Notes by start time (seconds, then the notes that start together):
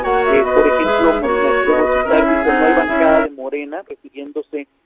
0.00 A#3 F#4 C#5 F#5
0.25 E5
0.43 B3 B4 D#5
0.83 G#3 G#4 E5
1.21 A#3 F#4 C#5
1.64 B3 D#5
1.85 B4
2.04 C#4 E4 A#4 E5
2.26 G#4
2.44 C4 D#4 F#5
2.86 C#4 E4 E5
3.07 A#4